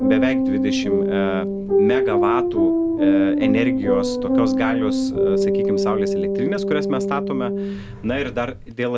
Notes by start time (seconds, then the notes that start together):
0.00 C4
0.83 G3
1.69 G4
2.10 F4
2.55 E4
2.97 D4
3.39 C4
3.85 B3
4.27 C4
5.14 G3